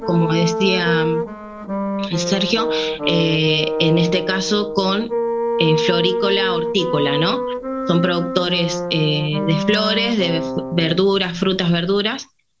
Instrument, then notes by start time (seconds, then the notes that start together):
bassoon
0.00 A3
0.82 A#3
1.24 G#3
1.66 G3
2.10 F3
2.54 D#3
2.97 D3
3.39 D#3
5.08 A#3
6.76 B3
7.61 C4
8.45 F3
9.30 G3
10.16 C3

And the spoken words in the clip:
Como decía Sergio, eh, en este caso con eh, florícola hortícola, ¿no? Son productores de flores, de verduras, frutas, verduras,